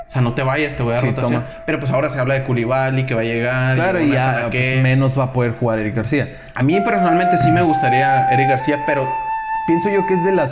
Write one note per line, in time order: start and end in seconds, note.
0.00 6.67 E5
6.69 7.64 F5
7.64 8.58 G5
8.58 10.47 A5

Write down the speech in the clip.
o sea, no te vayas, te voy a dar rotación. Pero pues ahora se habla de Koulibaly que va a llegar. Claro, y, ya pues, menos va a poder jugar Eric García. A mí personalmente sí me gustaría Eric García, pero pienso yo que es de las